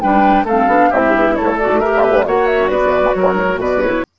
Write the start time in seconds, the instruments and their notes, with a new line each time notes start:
0.00 bassoon G3, clarinet D4, oboe B4, flute G5
0.43 bassoon A3, clarinet C4, oboe A4, flute F5
0.67 bassoon B3, clarinet D4
0.89 bassoon C4, clarinet E4, oboe G4, flute E5
1.15 bassoon B3
1.35 bassoon A3, oboe A4, flute C#5
1.58 clarinet F#4, flute D5
1.79 clarinet G4, oboe A#4, flute E5
2.02 oboe B4
2.25 bassoon A#3, clarinet F#4, oboe C#5, flute F#5
2.46 flute E5
2.69 bassoon B3, oboe B4, flute D5
3.14 bassoon F#3, oboe A#4, flute C#5
3.58 bassoon B2, oboe B4, flute D5
3.82 clarinet E4, flute C#5